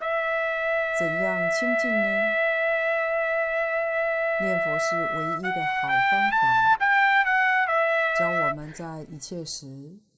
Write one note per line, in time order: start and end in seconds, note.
0.00 5.43 E5
5.43 5.88 F#5
5.88 6.31 G5
6.31 6.77 A5
6.79 7.25 G5
7.25 7.67 F#5
7.67 8.58 E5